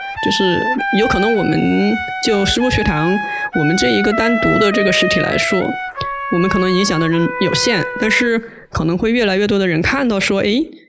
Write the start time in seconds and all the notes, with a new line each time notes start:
0.00 G5
0.16 A5
0.78 G5
1.36 F#5
2.59 G#5
3.52 F#5
4.11 E5
4.71 D#5
5.30 E5
5.60 F#5
5.95 C#5
7.11 B4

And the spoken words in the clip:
就是有可能我们就实物学堂，我们这一个单独的这个实体来说，我们可能影响的人有限，但是可能会越来越多的人看到说，哎，